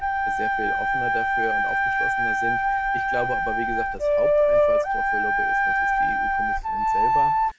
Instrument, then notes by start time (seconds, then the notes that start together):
flute
0.00 G5
3.99 D5
4.82 G5
6.63 A5